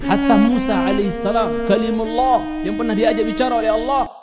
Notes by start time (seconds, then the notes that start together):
0.02 C#4
0.50 C4
1.02 A#3
2.04 D#4